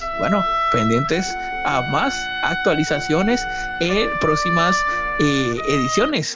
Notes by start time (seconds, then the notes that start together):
0.00 E5
1.13 F#5
3.88 D5
5.57 D#5